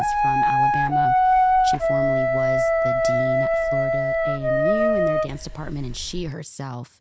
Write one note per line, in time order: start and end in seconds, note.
0.00 0.88 G#5
0.89 1.77 F#5
1.79 4.40 E5
4.40 5.28 D#5